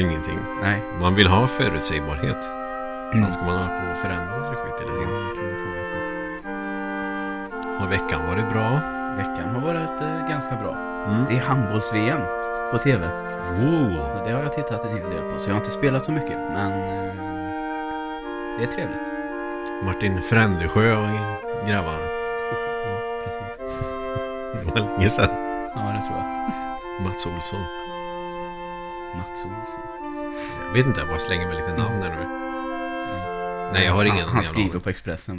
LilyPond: <<
  \new Staff \with { instrumentName = "flute" } { \time 4/4 \tempo 4 = 56 c''4 d''4 dis''4 f''4 | d''4 c''4 ais'4 a'4 | g'2 dis''4 d''4 | c''4 d''4 dis''4 f''4 |
g''4 gis''2 g''4 | f''2 e''4 f''4 | g''4 a''2.~ | a''4 g''4. f''4. | }
  \new Staff \with { instrumentName = "oboe" } { \time 4/4 g'2. f'4~ | f'8 ais'8 a'4 g'4 f'4~ | f'4 e'4 f'2~ | f'2 ais'2~ |
ais'2.~ ais'8 c''8 | d''2 c''4 ais'8 a'8 | c''1 | d''2 c''2 | }
  \new Staff \with { instrumentName = "clarinet" } { \time 4/4 dis'4 d'4 c'2 | ais8 f'4 dis'8 d'4 c'4~ | c'2. ais4 | f4 ais4 g'4 d'4 |
dis'4 f'8 dis'8 f'4 g'8 gis'8 | ais'2 g'4 f'4 | c'4 f'2.~ | f'2 e'4 a'4 | }
  \new Staff \with { instrumentName = "bassoon" } { \time 4/4 c'4 b4 c'4 a4 | ais4 f4 g4 a8 ais8 | c'2 a4 ais4 | a4 ais4 g4 ais4 |
dis'4 d'2 dis'4 | ais2 c'4 d'4 | e'4 f'4 f4 f'8 e'8 | d'8 c'8 ais4 c'4 f4 | }
>>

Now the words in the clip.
ingenting. nej, Man vill ha förutsägbarhet. Mm. Sen ska man hålla på och förändra massa skit hela ja, tiden. det kan man fråga sig. Har veckan varit bra? Veckan har varit eh, ganska bra. Mm. Det är handbolls-VM på tv. Wow. Så det har jag tittat en hel del på. Så jag har inte spelat så mycket, men eh, det är trevligt. Martin Frändesjö och grabbarna. Ja, precis. Det var länge sedan. Ja, det tror jag. Mats Olsson. Mats Olsson. Jag vet inte, jag bara slänger med lite namn här nu. Mm. Ja. Nej, jag har ingen Han, han skriver på Expressen